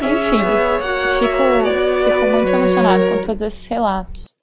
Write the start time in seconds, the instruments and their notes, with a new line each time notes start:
0.00 cello C#4, viola G#4, violin C#5 E5
0.42 cello B3
0.79 cello A#3, viola F#4, violin F#5
1.22 violin E5
1.60 cello B3, violin D5
2.04 violin B4
2.42 cello F#3, violin C#5
2.85 violin A#4